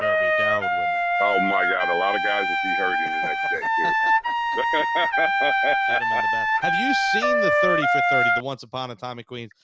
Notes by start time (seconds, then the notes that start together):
0.00 D#5
0.61 F5
1.79 G5
3.61 A5
4.23 A#5
5.11 G5
6.00 A5
6.61 G5
7.21 D5
7.81 F5